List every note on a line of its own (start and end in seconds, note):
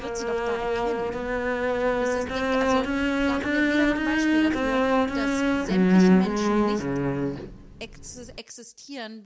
0.00 1.13 A#3
1.13 2.26 B3
2.29 2.84 C4
2.84 3.41 C#4
3.43 3.96 D4
3.96 4.52 D#4
4.54 5.08 C4
5.08 5.65 C#4
5.69 6.23 F#3
6.23 6.79 G#3
6.79 7.35 C#3